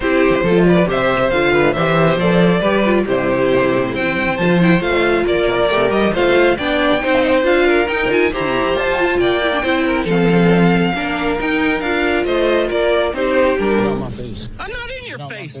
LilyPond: <<
  \new Staff \with { instrumentName = "violin" } { \time 4/4 \tempo 4 = 137 c''4. d''8 e''4 f''4 | e''4 d''2 c''4~ | c''4 g''4 a''8 g''8 f''4 | d''4. dis''8 f''4 g''4~ |
g''4 f''4 g''8 gis''8 ais''4 | a''4 g''2 f''4~ | f''2 g''4 f''4 | dis''4 d''4 c''4 ais'4 | }
  \new Staff \with { instrumentName = "violin" } { \time 4/4 g'4 a'8 b'8 c''4. b'8 | c''2 b'4 g'4~ | g'4 c''2. | ais'2 c''4 d''4 |
c''4. ais'4. c''4~ | c''4 d''4 c''8 ais'8 a'4~ | a'4 ais'2. | c''4 ais'4 g'2 | }
  \new Staff \with { instrumentName = "viola" } { \time 4/4 e'4 f'4 g'4 f'4 | g'4 a'4 g'8 f'8 e'4~ | e'2 f'8 e'8 f'4~ | f'4 g'4 f'4 d'4 |
dis'4 f'4 dis'8 f'8 g'4~ | g'8 f'4 e'16 d'16 e'4 c'4~ | c'4 d'4 dis'4 f'4~ | f'2 dis'4 d'4 | }
  \new Staff \with { instrumentName = "cello" } { \time 4/4 c'4 f4 c4 d4 | e4 f4 g4 c4~ | c4 c'4 f4 a4 | ais4 a8 g8 a4 b4 |
c'4 d'4 dis'4 e'4 | f'4 ais4 c'4 f4~ | f4 ais4 dis'4 d'4 | a4 ais4 c'4 g4 | }
>>